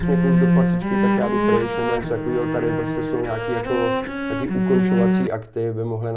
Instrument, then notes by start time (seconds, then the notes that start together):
cello
0.01 F3
0.81 G3
1.21 G#3
1.60 A#3
2.03 D#3
3.25 A#3
3.64 C4
4.07 C#4
4.48 F#3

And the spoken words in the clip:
jsi mě kous do pacičky, tak já jdu pryč, nebo něco takového. Tady prostě jsou nějaký jako takový ukončovací akty, by mohly hmm.